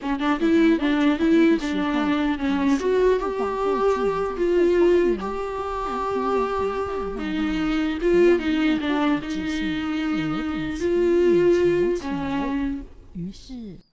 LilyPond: \new Staff \with { instrumentName = "viola" } { \time 4/4 \tempo 4 = 150 cis'8 d'8 e'4 d'4 e'4 | d'2 cis'4 fis'4 | g'2. f'4~ | f'4 g'2.~ |
g'2 dis'2 | f'4 dis'4 d'4 dis'4~ | dis'2. f'4~ | f'2 cis'2 | }